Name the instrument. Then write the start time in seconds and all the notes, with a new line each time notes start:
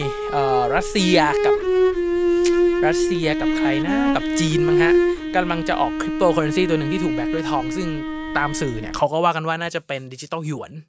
viola
0.00 G#4
0.99 D#4
1.27 G#4
1.61 F#4
1.93 F4
3.22 D#4
3.85 C#4
4.17 D#4
4.51 F4
5.17 D#4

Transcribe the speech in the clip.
เอ่อรัสเซียกับรัสเซียกับใครนะกับจีนมั้งฮะ กำลังจะออกคริปโตเคอเรนซีตัวหนึ่งที่ถูก back ด้วยทอง ซึ่ง ตามสื่อเนี่ยเขาก็ว่ากันว่าน่าจะเป็นดิจิตอลหยวน